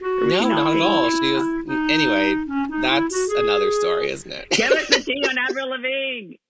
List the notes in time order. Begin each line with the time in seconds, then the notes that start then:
0.00 F#4
0.41 E4
1.65 D#4
2.46 C#4
2.68 D#4
2.88 E4
3.10 F#4
3.27 G#4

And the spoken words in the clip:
No, she not, at all. She was anyway. That's another story, isn't it? Give us the tea on Avril Lavigne.